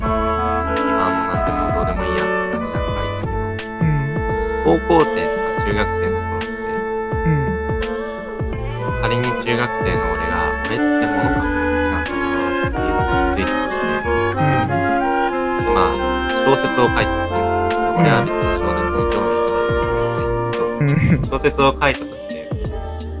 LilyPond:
<<
  \new Staff \with { instrumentName = "flute" } { \time 4/4 \tempo 4 = 92 cis''4 b'8 a'8 e''4 d''4~ | d''4 cis''2.~ | cis''1~ | cis''4. b'4 cis''4.~ |
cis''8 fis''4 gis''2 fis''8~ | fis''8 gis''4. g''8 f''8 g''8 gis''8~ | gis''8 g''2 f''4. | dis''8 d''2.~ d''8 | }
  \new Staff \with { instrumentName = "oboe" } { \time 4/4 e'2. a'4 | b'4 a'2.~ | a'1~ | a'4. b'4 a'4.~ |
a'4. b'4 cis''8 c''8 ais'8~ | ais'8 dis''8 c''8 cis''8 dis''8 gis'8 ais'8 c''8~ | c''2.~ c''8 ais'8 | c''8 a'8 ais'2. | }
  \new Staff \with { instrumentName = "clarinet" } { \time 4/4 a8 b8 cis'4 b4 fis'4 | e'1~ | e'1~ | e'1~ |
e'8 d'2 f'4 fis'8 | f'8 dis'8 fis'8 f'8 dis'8 f'4.~ | f'4. e'4 f'4.~ | f'1 | }
  \new Staff \with { instrumentName = "bassoon" } { \time 4/4 a,4 a4 gis4 fis4 | gis4 a2.~ | a1~ | a4. gis4 a4.~ |
a8 d'8 cis'8 b4 cis'4 dis'8 | cis'8 c'8 gis8 ais8 c'8 cis'4 c'8 | ais8 c'2 a4 g8 | a8 f8 ais2. | }
>>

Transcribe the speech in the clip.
何批判も何でもどうでもいいやって感じだからいいんだけど、うん高校生とか中学生の頃って、うん仮に中学生の俺が、俺って物書くの好きなんだなっていうのに気づいたとして、うん今、小説を書いたとするじゃん。まあ、俺は別に小説に興味があるわけではないんだけど、うん小説を書いたとして、